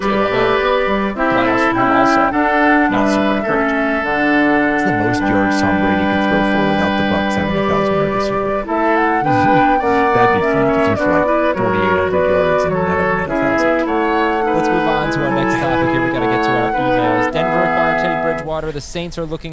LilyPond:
<<
  \new Staff \with { instrumentName = "flute" } { \time 4/4 \tempo 4 = 104 d''2 e''4 g''4 | fis''4 e''2 fis''4~ | fis''4 g''2.~ | g''4 d''2 e''8 fis''8 |
g''4 fis''4 e''4 d''4 | cis''4 d''4 cis''4 e''4 | fis''2 gis''2 | fis''2 e''2 | }
  \new Staff \with { instrumentName = "oboe" } { \time 4/4 b'2 g'8 a'8 e'4 | a'4 b'4 a'2~ | a'4 b'2.~ | b'2. a'4 |
b'4 d''4. cis''8 fis'8 b'8 | ais'4 b'4 a'4 gis'4 | cis''4 b'4. a'8 b'8 gis'8 | cis''4 b'8 a'8 gis'2 | }
  \new Staff \with { instrumentName = "clarinet" } { \time 4/4 g'2 e'2 | d'2 cis'4 d'4~ | d'1~ | d'4 g'2 e'4 |
d'4 cis'8 b8 cis'4 d'8 e'8 | fis'2. e'4~ | e'4 dis'4 e'2~ | e'4 dis'4 b2 | }
  \new Staff \with { instrumentName = "bassoon" } { \time 4/4 g8 a8 b8 g8 c'4 cis'4 | d'4 g4 a4 d4~ | d4 g2.~ | g2. a4 |
b4 ais2 b4 | fis4 b4 fis4 cis'8 b8 | a2 gis8 fis8 e4 | a4 b4 e2 | }
>>